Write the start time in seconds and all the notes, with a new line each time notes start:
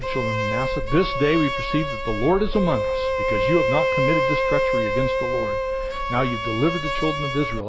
0.02 C5
0.86 C#5
2.53 C5
5.91 C#5